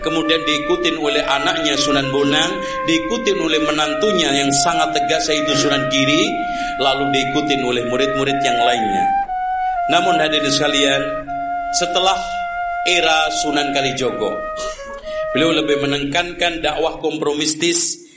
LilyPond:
\new Staff \with { instrumentName = "flute" } { \time 4/4 \tempo 4 = 120 d''2 e''4. d''8 | c''2. d''8 dis''8~ | dis''8 f''2 dis''4.~ | dis''8 f''2. dis''8~ |
dis''8 f''4 g''4 fis''4 f''8~ | f''8 dis''2 f''4.~ | f''1 | dis''4. cis''8 dis''4 cis''4 | }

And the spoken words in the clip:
kemudian diikutin oleh anaknya Sunan Bonang, diikutin oleh menantunya yang sangat tegas yaitu Sunan Giri, lalu diikutin oleh murid-murid yang lainnya. Namun hadirin sekalian, setelah era Sunan Kalijogo, Beliau lebih menekankan dakwah kompromistis